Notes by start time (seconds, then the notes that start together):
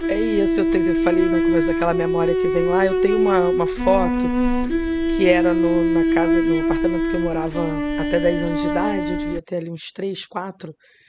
0.00 E4
1.88 F#4
3.76 B3
4.70 E4
7.52 D4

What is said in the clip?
É isso, eu, tenho, eu falei no começo daquela memória que vem lá, eu tenho uma, uma foto que era no, na casa, no apartamento que eu morava até 10 anos de idade, eu devia ter ali uns 3, 4,